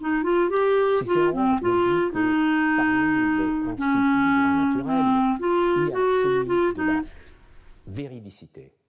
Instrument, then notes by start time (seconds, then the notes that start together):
clarinet
0.00 D#4
0.23 F4
0.49 G4
1.06 F4
1.32 C4
1.61 F4
2.11 D#4
3.77 C#4
4.84 C4
5.39 F4
5.91 F#4
6.45 F4
6.74 D#4